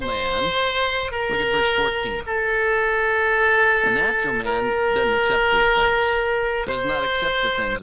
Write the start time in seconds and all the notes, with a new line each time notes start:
0.01 C5
1.11 A#4
2.26 A4
4.44 A#4
6.67 C5